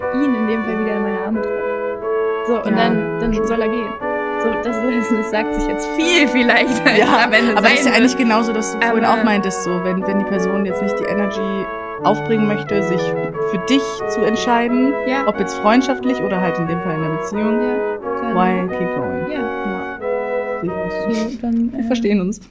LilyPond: <<
  \new Staff \with { instrumentName = "trumpet" } { \time 4/4 \tempo 4 = 90 d''2 b'4 cis''4 | b'4 cis''4 d''4 e''4 | fis''2 g''8 fis''8 e''4 | fis''2 cis''4 d''4 |
e''8 d''8 cis''4 fis''4 e''8 d''16 e''16 | cis''4 dis''4 e''4 fis''4 | dis''4 cis''4 b'4 cis''4 | dis''8 b'8 fis''4 e''4 dis''4 | }
  \new Staff \with { instrumentName = "horn" } { \time 4/4 b'4 a'4 b'4 a'4 | gis'4 a'4 gis'4 a'4~ | a'4 b'2. | ais'2. fis'4 |
b'4 a'2 gis'4 | a'2 b'4 fis'4~ | fis'8 b'8 ais'4 gis'4 fis'4~ | fis'2 b'4 ais'4 | }
  \new Staff \with { instrumentName = "trombone" } { \time 4/4 fis'2 e'2~ | e'2 d'4 e'4 | d'2. cis'8 b8 | cis'2 fis'8 e'8 d'8 cis'8 |
b8 e'4. d'8 cis'8 b4 | e'4 fis'4 e'4 cis'4 | b8 fis'4 e'8 dis'4 cis'4 | b4 cis'4 b4 dis'4 | }
  \new Staff \with { instrumentName = "tuba" } { \time 4/4 b4 fis4 gis4 a4 | e4 a4 b4 cis'4 | d'4 b4 e8 fis8 g4 | fis2. b8 a8 |
gis4 a4 d4 e4 | a4 gis8 fis8 gis4 ais4 | b4 fis4 gis4 ais4 | b4 ais4 gis4 fis4 | }
>>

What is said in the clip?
ihn in dem Fall wieder in meine Arme treibt. So, und Ja, dann, dann true. soll er gehen. So, das, ist, das sagt sich jetzt viel, viel leichter, als es am Ende aber das ist ja eigentlich genauso, dass du vorhin Aber- auch meintest, so, wenn, wenn die Person jetzt nicht die Energy aufbringen möchte, sich für dich zu entscheiden, Ja. ob jetzt freundschaftlich oder halt in dem Fall in der Beziehung, Ja, dann, why keep going? Ja, Ja, sehe ich auch so. so, dann, Wir äh, verstehen uns.